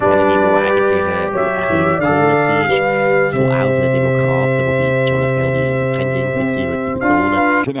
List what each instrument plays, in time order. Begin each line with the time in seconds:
0.00 tuba G3, trombone D4, horn B4, trumpet D5
0.68 trombone G4
1.32 tuba F#3, horn C#5, trumpet E5
1.69 tuba E3
1.95 tuba D3, horn D5, trumpet F5
2.04 trombone A4
2.67 tuba G3, trombone G4, horn B4
3.32 tuba C3, horn C5, trumpet E5
6.33 tuba C4
6.99 tuba D4, trombone F4, trumpet F5
7.33 horn B4